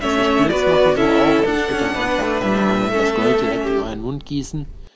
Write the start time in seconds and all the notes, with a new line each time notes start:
0.00 A3 C#4 C#5 E5
0.48 B3 F#4 B4 D5
0.95 C#4 E4 A4 E5
1.45 D4 F#5
1.71 C#4
1.95 B3 B4
2.20 A3
2.40 G3 E5
2.89 A3 C#4 A4
3.14 B3
3.39 C#4
3.63 G4